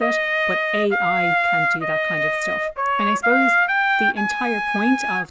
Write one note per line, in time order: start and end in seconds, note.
0.00 0.89 D#5
0.90 1.80 F5
1.80 2.71 D#5
2.76 3.21 C#5
3.22 3.67 F5
3.67 4.13 G5
4.15 5.25 G#5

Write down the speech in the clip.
it, but AI can do that kind of stuff. And I suppose the entire point of